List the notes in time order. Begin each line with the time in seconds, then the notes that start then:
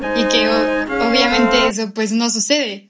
0.00 G#3 D#4 C5 G#5
0.87 C#4 G#4 F5
1.09 A#4
1.28 A3 C4 C5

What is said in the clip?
Y que obviamente eso pues no sucede.